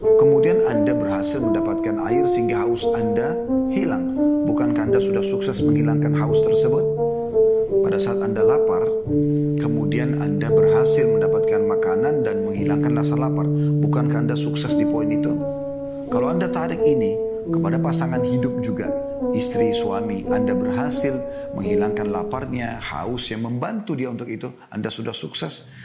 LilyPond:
\new Staff \with { instrumentName = "tuba" } { \time 4/4 \tempo 4 = 86 a4 d'4 e'4 f'4 | ais4 c'4 d'4 g4 | d4 a4 ais8 a8 g4 | a4 d2 a4~ |
a2 d2~ | d4 d'4 cis'4 b4 | a4 e4 b4 cis'8 b8 | ais4 b4 cis'4 gis4 | }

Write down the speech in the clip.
kemudian Anda berhasil mendapatkan air sehingga haus Anda hilang. Bukankah Anda sudah sukses menghilangkan haus tersebut? Pada saat Anda lapar, kemudian Anda berhasil mendapatkan makanan dan menghilangkan rasa lapar. Bukankah Anda sukses di poin itu? Kalau Anda tarik ini kepada pasangan hidup juga, istri, suami, Anda berhasil menghilangkan laparnya, haus yang membantu dia untuk itu, Anda sudah sukses.